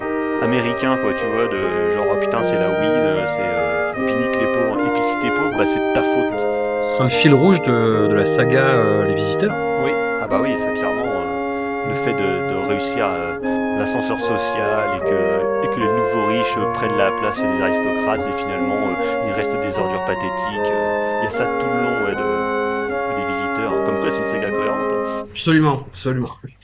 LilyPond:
<<
  \new Staff \with { instrumentName = "trumpet" } { \time 4/4 \tempo 4 = 76 dis''2. g''4 | f''4 dis''4 f''4 g''4 | f''2 dis''2 | f''4 dis''4 f''2~ |
f''4 gis''4.~ gis''16 f''16 dis''8 cis''8 | c''4 cis''4 dis''4 f''4~ | f''4 ais''4 a''4 f''4 | fis''4 f''4 dis''2 | }
  \new Staff \with { instrumentName = "horn" } { \time 4/4 ais'4 c''4. d''8 dis''4 | d''4 c''4 ais'8 gis'8 g'4 | c''4 ais'8 gis'8 g'2 | ais'4 gis'2.~ |
gis'2 cis''2 | c''4 ais'4 gis'2 | cis''2 c''4 gis'4~ | gis'2 ais'4 gis'4 | }
  \new Staff \with { instrumentName = "trombone" } { \time 4/4 g'2 gis'4 ais'4~ | ais'8 gis'8 g'4 f'4 dis'4~ | dis'4 d'4 ais2 | cis'4 dis'4 cis'2~ |
cis'4 dis'4 f'4 ais4 | f'2 dis'4 cis'4~ | cis'4 fis'8 f'8 dis'4 cis'4 | c'4 cis'2 c'4 | }
  \new Staff \with { instrumentName = "tuba" } { \time 4/4 dis'8 cis'8 c'8 ais8 gis8 g8 f8 dis8 | ais4 c'4 d'4 dis'4 | gis4 ais4 dis2 | ais4 c'4 cis'4 cis4 |
cis'4 c'4 ais8 gis8 g4 | a4 ais4 c'4 cis'8 c'8 | ais8 gis8 fis4 gis4 ais4 | gis4 cis'4 g4 gis4 | }
>>